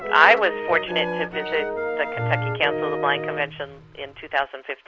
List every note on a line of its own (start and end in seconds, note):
0.00 0.66 G#3
0.00 0.22 B3
0.00 0.45 B4
0.00 0.43 E5
0.24 0.45 C#4
0.43 0.87 D#4
0.43 0.87 A#4
0.43 0.86 D#5
0.69 0.86 F#3
0.86 1.29 F3
0.86 1.30 D4
0.86 1.30 B4
0.86 1.29 G#5
1.31 1.53 F#3
1.31 2.16 D#4
1.31 2.39 A#4
1.31 1.74 F#5
1.53 1.74 G#3
1.74 2.16 A#3
1.74 2.60 F5
2.16 2.58 A#2
2.16 2.59 D4
2.39 2.60 G#4
2.59 3.46 D#3
2.59 3.45 A#3
2.59 3.46 F#4
2.59 3.45 D#5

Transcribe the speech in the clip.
I was fortunate to visit the Kentucky Council of the Blind Convention in 2015